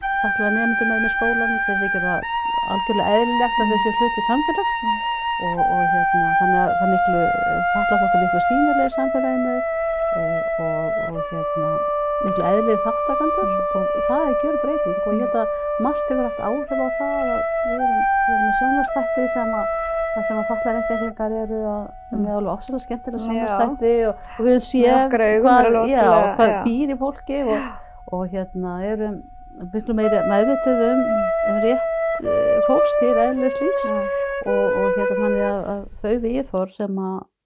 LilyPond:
\new Staff \with { instrumentName = "flute" } { \time 4/4 \tempo 4 = 54 g''2 ais''2~ | ais''4 g''4 f''2 | e''2 d''2~ | d''2. e''4 |
g''4 e''2 fis''4~ | fis''1~ | fis''2. e''4~ | e''4 d''4 cis''4 b'4 | }